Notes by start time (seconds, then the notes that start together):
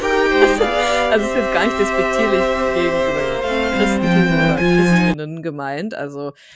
0.00 D#4 G4 A#4 G5
0.29 C5
0.57 B3 G#4 D5 F5
0.87 G4
1.16 C4 C5 E5
3.15 A#3
3.41 A3 F5
3.47 C4
3.74 G3
4.02 F3 G5
4.28 E3
4.56 F3 F4 G#5
4.90 D#4